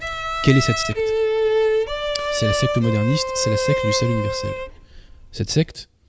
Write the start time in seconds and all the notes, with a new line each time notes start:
0.00 E5
0.95 A4
1.87 D5
2.81 C5